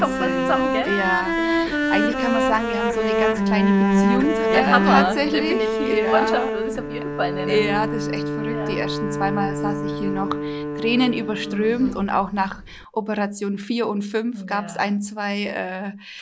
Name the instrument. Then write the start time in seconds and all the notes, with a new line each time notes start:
cello
0.00 C4
0.85 F4
1.24 E4
1.70 D4
2.12 C4
2.55 A#3
2.93 A3
3.36 G3
4.22 A3
4.64 G3
5.06 A3
6.77 D3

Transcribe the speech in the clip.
Da kommt was zusammen, gell? Ja. ja. Eigentlich kann man sagen, wir haben so eine ganz kleine Beziehung ja, äh, tatsächlich. Definitiv. Ja. Freundschaft würde ich auf jeden Fall nennen. Ja, das ist echt verrückt. Die ersten zweimal saß ich hier noch Tränen überströmt mhm. und auch nach Operation 4 und 5 gab es ein, zwei äh,